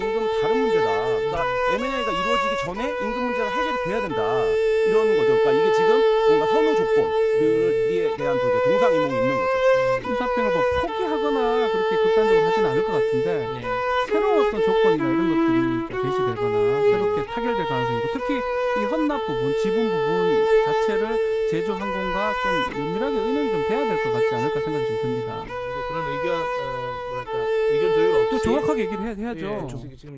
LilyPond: \new Staff \with { instrumentName = "violin" } { \time 4/4 \tempo 4 = 66 a'4. b'8 cis''4 b'4~ | b'8 a'2.~ a'8~ | a'4 b'4 c''4 b'4 | a'2. b'8 gis'8 |
a'8 e'4 fis'8 gis'4 ais'4 | b'4 a'2. | b'4 a'2. | b'2 a'2 | }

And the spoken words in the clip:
임금 다른 문제다. 그러니까 음. M&A가 이루어지기 전에 임금 문제가 해결이 돼야 된다. 이런 거죠. 그러니까 이게 지금 뭔가 선호 조건들에 대한 도 이제 동상이몽이 있는 거죠. 인수합병을 뭐 포기하거나 그렇게 극단적으로 하지는 않을 것 같은데 네. 새로운 어떤 조건이나 이런 것들이 좀 제시되거나 새롭게 예. 타결될 가능성이 있고 특히 이 헌납 부분, 지분 부분 자체를 제주항공과 좀 면밀하게 의논이 좀 돼야 될것 같지 않을까 생각이 좀 듭니다. 음, 이제 그런 의견 어 뭐랄까 의견 조율 없이 좀 정확하게 얘기를 해야, 해야죠. 예, 지금- 지금